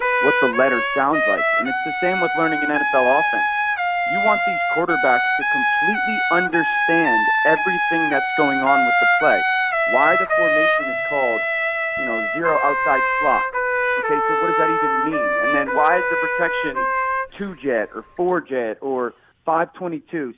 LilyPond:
\new Staff \with { instrumentName = "trumpet" } { \time 4/4 \tempo 4 = 111 b'4 cis''4 dis''8 e''8 fis''4~ | fis''4 gis''2 f''4~ | f''4 fis''4 gis''4 fis''4 | gis''4 a''4 gis''4 fis''4 |
f''4 fis''4 e''4 dis''4 | e''2. c''4~ | c''4 b'4 a'2 | d''4 b'2 c''4 | }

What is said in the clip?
what the letter sounds like. And it's the same with learning an NFL offense. You want these quarterbacks to completely understand everything that's going on with the play. Why the formation is called, you know, zero outside slot. Okay, so what does that even mean? And then why is the protection two jet or four jet or five twenty two?